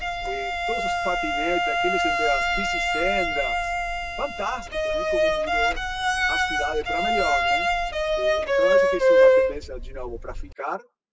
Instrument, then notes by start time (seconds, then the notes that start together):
violin
0.00 F5
4.71 D#5
5.46 F5
5.76 F#5
6.85 F5
7.92 D#5
8.46 C#5
8.99 C5